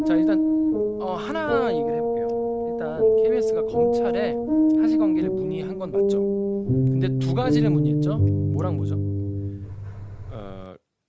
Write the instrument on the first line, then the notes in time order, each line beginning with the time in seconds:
tuba
0.00 D#4
0.72 G#3
1.47 A#3
2.97 A3
3.73 A#3
4.47 D#4
5.20 F#3
5.92 G3
6.68 C3
7.43 D3
8.16 G2